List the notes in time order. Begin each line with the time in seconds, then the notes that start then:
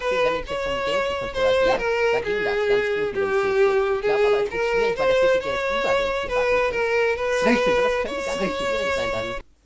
0.00 B4
0.47 C#5
1.33 C5
1.77 A#4
2.24 G#4
3.14 G4
4.02 G#4
4.50 A#4
4.96 C5
5.40 C#5
6.28 B4
6.71 A#4
7.16 B4
8.05 C#5